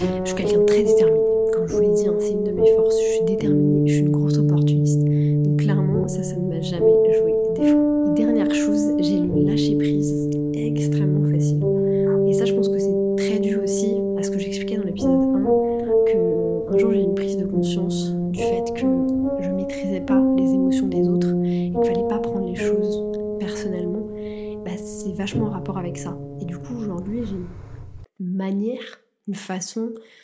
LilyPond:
\new Staff \with { instrumentName = "tuba" } { \time 4/4 \tempo 4 = 71 fis8 gis8 a4 gis4 a4 | d2. fis4 | a4 d'2 d4~ | d4.~ d16 g2~ g16~ |
g4.~ g16 c'8 ais8 a4 g16~ | g8. f4 ais8 c'8 cis'4 c'16~ | c'8. f4 ais4 gis4~ gis16~ | gis2 cis2 | }